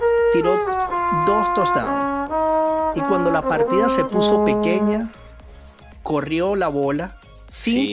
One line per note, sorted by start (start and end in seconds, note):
0.00 0.43 A#4
0.43 0.66 G#4
0.66 0.89 F#4
0.90 1.82 F4
1.84 2.29 C#4
2.29 2.96 D#4
2.96 3.41 C#4
3.42 3.53 C4
3.54 3.65 A#3
3.65 4.10 C4
4.10 5.02 G#3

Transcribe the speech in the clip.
Tiró dos touchdowns. Y cuando la partida se puso pequeña, corrió la bola sin Sí.